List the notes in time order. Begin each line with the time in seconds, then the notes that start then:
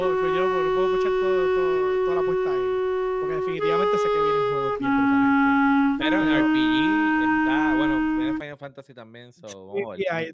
0.00 F#4
3.58 G#4
4.79 C#4
5.98 D#4